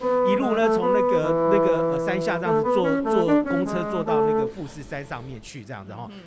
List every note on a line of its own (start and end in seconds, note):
0.00 0.38 B3
0.38 0.59 G#3
0.60 0.80 A3
0.80 1.21 B3
1.21 2.43 E3
2.43 2.62 A3
2.62 2.82 B3
2.82 3.02 C#4
3.04 3.24 A3
3.26 3.43 D4
3.43 3.64 C#4
3.65 4.04 G#3
4.04 4.45 A3